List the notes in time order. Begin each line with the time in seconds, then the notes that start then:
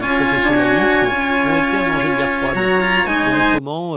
0.00 C#4 F4 C#5 G#5
0.42 D4
0.55 F#4
1.07 C#4 F4
2.54 F#3 F#4 A#5
2.80 F4
3.05 G#3 D#4 G#5
3.32 C5